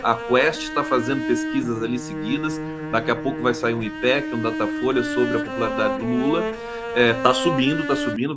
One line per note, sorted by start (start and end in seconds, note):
0.00 0.54 A#3
0.54 1.63 D#4
1.63 3.81 D#3
3.82 4.91 D#4
4.92 5.46 D4
5.46 6.00 C4
6.00 6.54 A3
6.54 7.08 A#3
7.09 7.63 C4
7.63 8.16 D4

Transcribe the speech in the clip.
A Quest está fazendo pesquisas ali seguidas, daqui a pouco vai sair um IPEC, um Datafolha sobre a popularidade do Lula. Está é, tá subindo, está subindo.